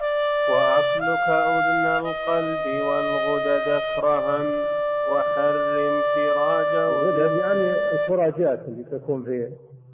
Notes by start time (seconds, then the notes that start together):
0.00 D5
0.99 F5
2.02 D#5
4.02 D5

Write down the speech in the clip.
وأكلك أذن القلب والغدد كرها وحرم شراج الغدد يعني الخراجات اللي تكون في